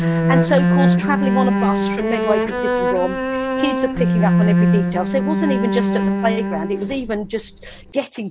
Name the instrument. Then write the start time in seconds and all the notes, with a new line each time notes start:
cello
0.00 E3
0.48 F3
1.00 G3
1.99 A3
2.49 B3
2.96 C4
3.95 F3
4.92 G3